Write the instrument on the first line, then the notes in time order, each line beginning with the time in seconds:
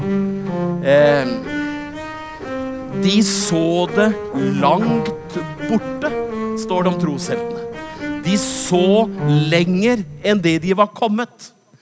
double bass
0.00 G3
0.47 F3
0.97 A#3
1.19 C4
1.45 D4
1.92 D#4
2.43 C4
2.91 G3
3.39 G#3
3.89 A#3
4.09 G#3
4.37 G3
4.58 F3
4.85 D#3
5.33 D#4
5.58 D4
5.79 C4
6.06 A#3
6.30 A3
6.77 F3
7.24 A#3
7.73 D#4
7.99 D4
8.23 C4
8.71 G3
9.18 D3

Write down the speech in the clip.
Eh, de så det langt borte, står det om trosheltene. De så lenger enn det de var kommet.